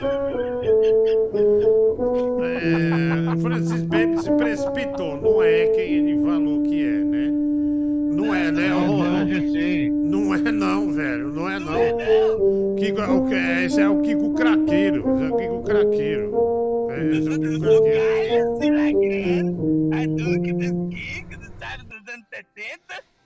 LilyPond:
\new Staff \with { instrumentName = "tuba" } { \time 4/4 \tempo 4 = 92 cis'8 b8 a4 gis8 a8 b4 | e2 e'8 d'8 cis'4 | a4 d'2.~ | d'1~ |
d'2 ais8 a8 g4 | c'4 d'4 dis'8 d'8 c'8 ais8 | gis4 ais4 dis4 a4 | ais8 d'8 g8 f8 dis4 f4 | }